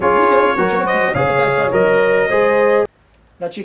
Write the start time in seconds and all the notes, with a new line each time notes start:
0.00 C#4 F4 G#4 C#5
0.56 F#3 F#4 A#4
0.83 C5 D#5
1.14 C#3 G#4 C#5 F5
1.72 F#3 A#4 D#5
2.28 G#3 G#4 C5